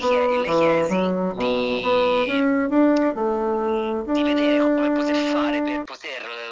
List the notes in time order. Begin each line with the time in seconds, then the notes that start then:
0.00 B3
0.46 E3
0.89 F#3
1.35 B2
1.82 B3
2.26 C#4
2.69 D4
3.14 A3
4.06 D4